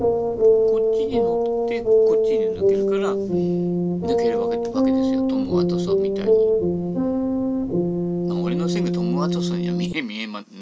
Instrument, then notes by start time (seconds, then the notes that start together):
tuba
0.00 A#3
0.38 A3
1.12 A#3
1.84 A3
2.59 G3
3.29 F3
4.02 A#3
4.73 C4
5.50 F3
5.87 G3
6.24 A3
6.60 F3
6.95 C4
7.72 F3